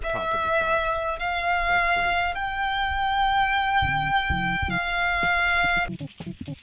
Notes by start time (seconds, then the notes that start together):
0.03 E5
1.19 F5
2.34 G5
4.70 F5